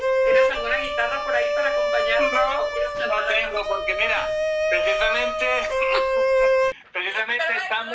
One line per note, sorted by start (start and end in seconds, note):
0.00 0.52 C5
0.54 3.63 D5
3.63 5.69 D#5
5.69 6.72 C5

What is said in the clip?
¿Tienes alguna guitarra por ahí para acompañarme? No, ¿O quieres No tengo, porque mira, precisamente, precisamente Pero estamos...